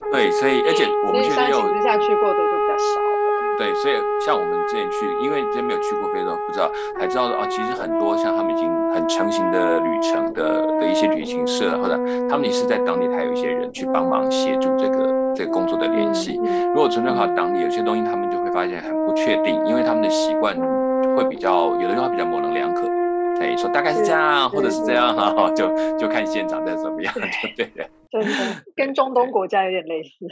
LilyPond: \new Staff \with { instrumentName = "horn" } { \time 4/4 \tempo 4 = 71 gis'1~ | gis'1~ | gis'16 fis'4 e'2~ e'8.~ | e'16 dis'4 b2~ b8.~ |
b16 c'2 e'4 f'8.~ | f'2~ f'16 dis'4.~ dis'16~ | dis'16 c'4 f'2~ f'8.~ | f'4 dis'2. | }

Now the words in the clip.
对，所以而且我们确定有之下去过的就比较少了。对，所以像我们之前去，因为之前没有去过非洲，不知道才知道说哦，其实很多像他们已经很成型的旅程的的一些旅行社，或者他们也是在当地，还有一些人去帮忙协助这个这个工作的联系。如果纯粹靠当地，有些东西他们就会发现很不确定，因为他们的习惯会比较有的时候比较模棱两可。哎，说大概是这样，或者是这样哈，就就看现场再怎么样， 就对了。真的跟中东国家有点类似。